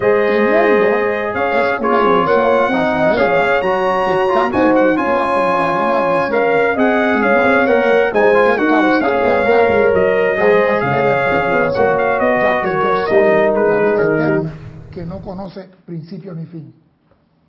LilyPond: <<
  \new Staff \with { instrumentName = "trumpet" } { \time 4/4 \tempo 4 = 133 dis''2. f''4 | cis''4 fis''2 f''4 | ais''2 gis''8 fis''8 gis''4~ | gis''2 f''4 fis''4 |
f''4 fis''4 gis''4 fis''4 | f''2 dis''2 | f''2 fis''8 f''8 dis''4 | cis''4 dis''4 b'4 ais'4 | }
  \new Staff \with { instrumentName = "horn" } { \time 4/4 c''2. cis''4 | gis'4 cis''4 dis''4 cis''4~ | cis''2 c''4 cis''4~ | cis''2. dis''4 |
cis''2 c''4 ais'8 c''8 | cis''2. c''4 | cis''2.~ cis''8 b'8 | ais'2~ ais'8 gis'4 g'8 | }
  \new Staff \with { instrumentName = "trombone" } { \time 4/4 gis'1 | f'2 dis'4 gis'4 | fis'4. f'8 fis'4 f'4~ | f'2 ais'4 gis'4~ |
gis'4 ais'4 dis'8 f'8 fis'4 | gis'4 ais'2 gis'4~ | gis'2 fis'2~ | fis'4 dis'2. | }
  \new Staff \with { instrumentName = "tuba" } { \time 4/4 gis2. cis'4~ | cis'8 c'8 ais4 c'4 cis'4 | fis4 fis'4 dis'4 cis'4~ | cis'2. c'4 |
cis'8 c'8 ais4 gis4 dis'4 | cis'8 b8 ais8 gis8 fis4 gis4 | cis4 cis'8 b8 ais4 b4 | fis4 g4 gis4 dis4 | }
>>